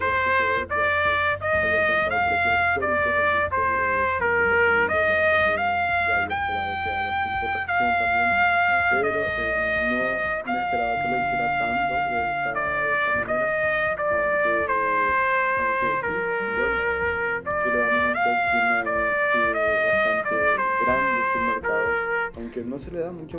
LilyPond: \new Staff \with { instrumentName = "trumpet" } { \time 4/4 \tempo 4 = 86 c''4 d''4 dis''4 f''4 | d''4 c''4 ais'4 dis''4 | f''4 g''2 f''4~ | f''4 dis''2 f''4~ |
f''2 d''4 dis''4 | d''4 c''2 ais'4~ | ais'4 d''4 f''4 d''4 | dis''4 d''8 c''4. ais'4 | }